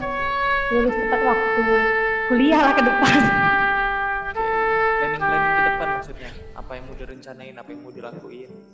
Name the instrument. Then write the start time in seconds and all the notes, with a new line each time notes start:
oboe
0.00 C#5
0.88 A4
2.60 G4
4.34 A4
5.19 G4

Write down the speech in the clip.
lulus tepat waktu kuliah lah ke depan Oke, planning-planning ke depan maksudnya. Apa yang mau direncanain, apa yang mau dilakuin?